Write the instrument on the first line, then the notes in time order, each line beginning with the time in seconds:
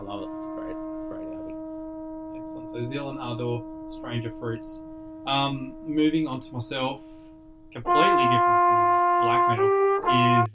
trombone
0.00 D#4
7.86 F4
9.57 G4
10.05 F4